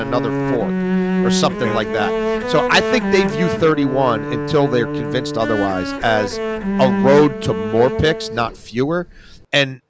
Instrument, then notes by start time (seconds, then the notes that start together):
cello
0.00 C#3
0.59 F#3
1.52 G#3
1.82 A3
2.41 B3
2.71 A3
3.01 G3
3.29 A3
3.61 D3
5.41 D4
5.71 C#4
6.02 B3
6.31 A3
6.62 G3
7.22 A3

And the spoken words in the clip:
another fourth or something like that. So I think they view 31 until they're convinced otherwise as a road to more picks, not fewer. And